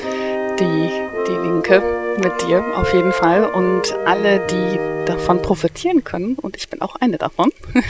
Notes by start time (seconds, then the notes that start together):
0.00 C4 D#4 G4 D#5
1.11 A3 C4 F4
1.65 A#3 D5
2.22 F4 A#4
2.51 D#5
2.76 A3 C5 F5
3.30 A#3 A#4 D5
3.62 G#3
3.87 G3 A#3 D#5
4.14 F3 G#4
4.44 D#3 G4